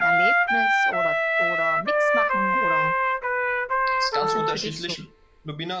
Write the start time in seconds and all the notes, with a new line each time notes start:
0.00 F5
0.47 G5
0.92 E5
1.85 D5
2.29 C5
3.22 B4
3.69 C5
4.12 A4